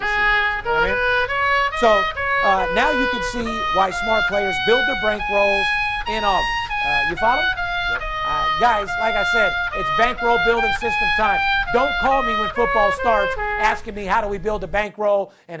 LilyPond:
\new Staff \with { instrumentName = "oboe" } { \time 4/4 \tempo 4 = 139 gis'4. ais'8 b'4 cis''4 | dis''4 cis''4 b'2 | dis''4 f''4 fis''2 | gis''2 ais''4. gis''8~ |
gis''8 fis''4 f''4 dis''4.~ | dis''8 f''2 dis''4 f''8~ | f''8 g''8 gis''4 g''4 f''4 | dis''4 cis''4 c''4 gis'4 | }